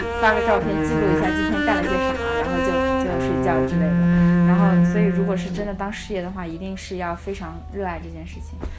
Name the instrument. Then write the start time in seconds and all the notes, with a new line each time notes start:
cello
0.00 A#3
0.62 D#3
1.24 D#4
1.53 D4
1.86 C4
2.15 A#3
2.45 C4
3.08 C3
3.69 F3